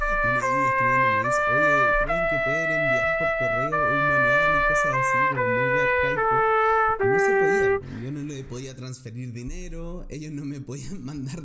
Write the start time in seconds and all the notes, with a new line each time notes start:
0.00 D5
0.41 C5
1.23 D5
2.07 E5
3.71 D5
4.92 C5
5.36 B4
6.16 A4
6.99 G4